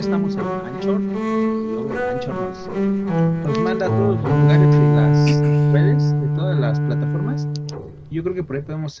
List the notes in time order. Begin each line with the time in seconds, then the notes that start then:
0.00 G3
0.41 F#3
0.78 G3
1.14 A3
1.94 B3
2.29 F#3
2.73 G3
3.08 E3
3.47 A3
3.86 A2
4.27 D3